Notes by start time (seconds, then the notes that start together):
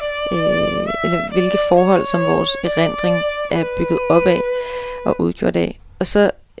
0.00 D5
0.86 E5
1.30 D5
1.76 C#5
2.63 D5
3.50 B4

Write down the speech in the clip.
Øh, eller hvilke forhold, som vores erindring er bygget op af og udgjort af. Og så